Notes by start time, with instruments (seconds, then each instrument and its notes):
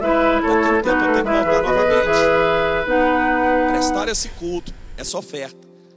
0.00 bassoon G#3, clarinet E4, oboe B4, flute E5
0.42 bassoon A3, oboe A4, flute C#5
0.82 bassoon B3, clarinet D#4, oboe F#4, flute B4
1.07 bassoon A3
1.23 bassoon G#3, clarinet E4, oboe B4, flute E5
1.43 bassoon E3, clarinet G#4
1.63 bassoon B3, clarinet F#4, flute D#5
1.75 clarinet G#4
1.87 clarinet A4
2.03 bassoon E3, clarinet G#4, flute E5
2.85 bassoon B3, clarinet D#4, flute F#5